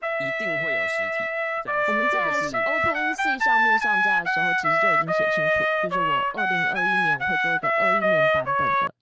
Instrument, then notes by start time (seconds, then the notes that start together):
trumpet
0.02 E5
1.66 D5
2.52 E5
2.94 F#5
3.17 G5
3.39 A5
3.80 G#5
4.25 F#5
4.63 E5
5.07 D#5
5.90 C#5
6.36 F#5
6.75 G#5
7.19 F#5
7.62 E5
8.01 D#5
8.45 C#5